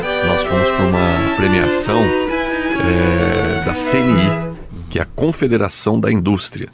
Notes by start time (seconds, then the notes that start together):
0.00 B3 G4 D5 G5
0.44 C4 C5 E5
0.92 C#4 E5 A5
1.15 E4
1.38 D4 F4 D5
1.61 C5
1.82 D#4 F#4 B4 A#5
2.27 E4 G#5
2.50 D#4
2.73 C#4 C#5
2.97 B3
3.16 A3 F#5
3.62 B3 D#4 B4
3.84 E5
4.08 E3 G#4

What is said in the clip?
nós fomos para uma premiação é, da CNI, uhum. que é a Confederação da Indústria.